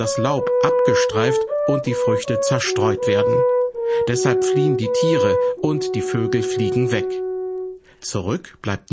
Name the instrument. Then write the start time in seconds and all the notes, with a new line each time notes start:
horn
0.00 C#5
0.37 B4
1.11 A4
1.47 D5
1.86 B4
2.24 C#5
2.64 F#4
2.97 B4
3.74 A#4
4.08 F#4
4.82 B4
5.57 F#4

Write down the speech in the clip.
das Laub abgestreift und die Früchte zerstreut werden. Deshalb fliehen die Tiere und die Vögel fliegen weg. Zurück bleibt